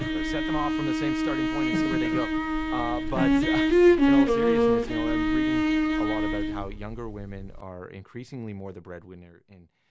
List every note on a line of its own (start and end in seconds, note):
0.00 3.14 D#4
3.17 3.42 C#4
3.42 3.71 D#4
3.71 3.98 F4
3.98 4.26 C#4
4.26 4.83 A#3
4.89 6.61 D#4